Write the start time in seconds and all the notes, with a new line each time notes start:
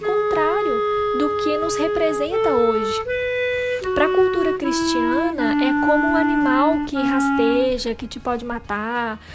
0.00 G#4
2.29 A4
3.05 B4
3.82 F#4
4.61 E4
5.35 D4
6.91 C#4